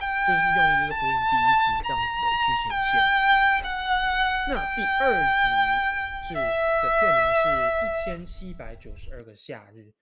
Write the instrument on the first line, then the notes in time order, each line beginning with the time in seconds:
violin
0.00 G5
0.90 A5
1.83 A#5
2.70 G5
3.63 F#5
4.55 G5
6.34 E5